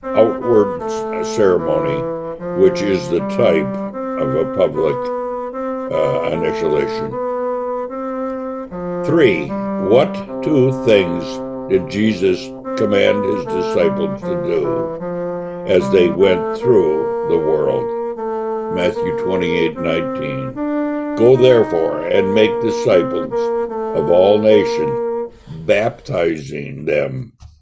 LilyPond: \new Staff \with { instrumentName = "bassoon" } { \time 4/4 \tempo 4 = 76 c'8 b8 a4 e4 f4 | g4 c'4 b4 c'8 b8 | a4 b4 c'4 f4 | g4 c2. |
c'8 b8 a8 g8 f8 e8 f4 | g8 a8 ais2 a4 | ais4 c'4 d'4 dis'4 | ais4 c'8 ais8 a4 ais4 | }